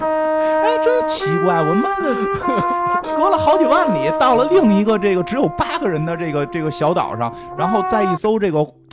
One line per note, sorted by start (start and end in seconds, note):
0.00 1.19 D#4
1.19 2.40 G4
2.42 3.02 F4
3.03 4.84 D#4
4.84 7.57 F4
7.57 8.17 F#4